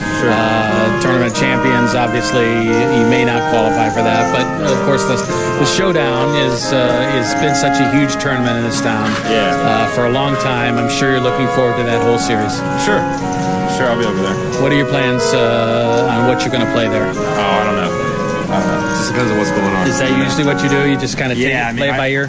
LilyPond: <<
  \new Staff \with { instrumentName = "flute" } { \time 4/4 \tempo 4 = 91 c''4 cis''4 dis''4 f''4~ | f''4 g''4 f''8 dis''4.~ | dis''4 d''4 dis''4 f''4 | dis''4 cis''4 f''4 dis''4 |
f''2 fis''4 gis''4 | fis''4 cis''4 dis''4 e''4 | fis''4 e''4 dis''4 cis''4 | dis''8 cis''8 b'4 cis''4 ais'4 | }
  \new Staff \with { instrumentName = "oboe" } { \time 4/4 gis'2 ais'4 c''4 | ais'2 a'4 ais'4 | c''4 ais'4 gis'2~ | gis'2 cis''4. c''8 |
cis''2. b'4 | ais'2 b'2 | ais'4 gis'8 ais'8 c''4 cis''8 b'8 | ais'4 gis'2 fis'4 | }
  \new Staff \with { instrumentName = "clarinet" } { \time 4/4 dis'4 f'4 dis'2 | d'4 dis'8 d'8 c'4 g'4 | f'2 dis'4. cis'8~ | cis'8 c'8 cis'4 gis'2~ |
gis'2 cis'2~ | cis'4 fis'2 gis'4 | cis'8 dis'8 e'8 fis'8 gis'2 | dis'2 cis'2 | }
  \new Staff \with { instrumentName = "bassoon" } { \time 4/4 gis4 g8 f8 g4 gis4 | ais4 dis4 f4 g4 | a4 ais4 c'4 cis'4 | gis4 cis4 cis'4 gis4 |
cis'4 b4 ais8 gis8 fis8 f8 | fis2 b4 ais8 gis8 | ais8 c'8 cis'4 gis8 fis8 f4 | g4 gis8 fis8 f4 fis4 | }
>>